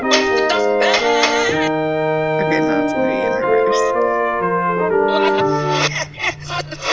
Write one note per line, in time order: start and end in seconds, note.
0.00 0.24 C4
0.00 0.99 D#4
0.00 0.50 G4
0.00 0.51 D#5
0.30 0.51 A#3
0.51 0.98 G#3
0.51 1.00 C5
0.51 1.51 F5
0.98 1.47 A#3
0.98 1.48 D4
0.98 2.94 A#4
1.49 2.46 D#3
1.49 3.42 D#4
1.49 3.41 G5
2.46 2.68 D#4
2.68 2.92 D4
2.94 3.19 C4
2.94 4.16 C5
3.19 3.44 A#3
3.41 3.93 A3
3.41 4.76 F4
3.41 3.66 F5
3.69 3.93 D#5
3.93 4.39 A#3
3.93 4.41 D5
4.16 4.65 A#4
4.39 4.88 F3
4.39 4.90 C5
4.65 5.14 A4
4.79 4.90 D#4
4.89 5.37 G3
4.89 5.88 D4
4.89 5.39 A#4
5.16 5.60 G4
5.39 5.88 D3
5.39 5.88 A4
5.60 5.84 F#4